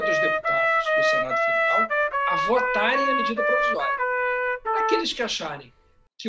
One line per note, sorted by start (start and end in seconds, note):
0.00 0.42 D#5
0.43 0.85 E5
0.85 1.27 D#5
1.29 1.89 E5
1.89 2.10 D5
2.12 2.53 C#5
2.55 2.92 B4
2.92 3.34 C#5
3.36 3.78 D5
3.79 3.98 C#5
3.98 4.61 B4
4.65 5.07 A4